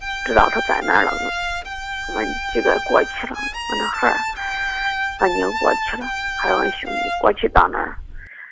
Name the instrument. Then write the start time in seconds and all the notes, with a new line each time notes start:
violin
0.00 G5
0.81 F5
1.64 G5
3.34 G#5
3.53 A#5
3.93 A5
4.35 G5
5.18 A5
6.01 G5
6.86 F5